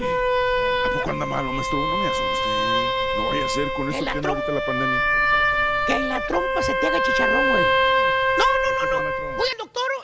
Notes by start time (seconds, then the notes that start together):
0.00 B4
1.07 C5
4.22 D5
6.31 C5